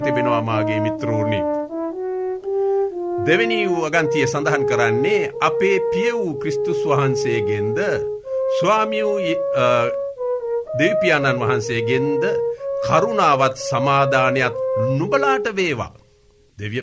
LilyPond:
\new Staff \with { instrumentName = "horn" } { \time 4/4 \tempo 4 = 124 d'4 dis'4 d'4. e'8 | fis'4 g'4 f'2 | ais'4 gis'2 ais'4~ | ais'4 gis'2.~ |
gis'4 c''4 cis''2~ | cis''4 b'8 ais'8 dis''4 cis''8 gis'8 | ais'2 cis''4. c''8 | cis''4.~ cis''16 ais'16 c''4 gis'4 | }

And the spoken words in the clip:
තිබෙනවා මාගේ මිත්‍රූර්ණි. දෙවැනි වූ වගන්තිය සඳහන් කරන්නේ අපේ පිය වූ ක්‍රිස්තුස් වහන්සේගෙන්ද ස්වාමියූ දෙවිපාණන් වහන්සේගෙන්ද කරුණාවත් සමාධානයක් නුබලාට වේවා. දෙවිය